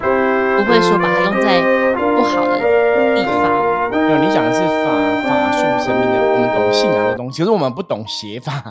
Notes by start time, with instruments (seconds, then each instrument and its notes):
0.00 tuba C4, trombone E4, horn G4, trumpet C5
0.66 tuba F3, trombone F4, horn A4
0.99 horn B4, trumpet D5
1.30 tuba C4, trombone G4, horn C5, trumpet D#5
1.94 tuba D4, trombone F4, horn A#4, trumpet F5
2.30 horn C5
2.59 tuba A#3, trombone A#4, horn D5
2.94 tuba C4
3.24 tuba D4, trombone F4, horn A#4
3.57 tuba A#3
3.91 tuba D#4, trombone D#4, trumpet G5
4.89 tuba D4
5.21 tuba C4, trombone D4, horn D5
5.54 tuba B3
5.84 tuba C4, trombone D#4, horn G4
6.18 tuba A#3
6.51 tuba G#3, horn C5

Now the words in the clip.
不会说把它用在不好的地方。没有，你讲的是法法术神明的，我们懂信仰的东西，可是我们不懂邪法